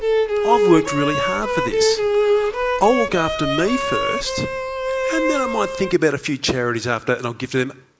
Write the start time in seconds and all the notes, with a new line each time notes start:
0.00 A4
0.28 G#4
0.85 C#5
1.42 B4
1.71 A4
1.97 G#4
2.53 B4
2.81 C#5
3.12 D#5
3.66 C#5
4.24 C5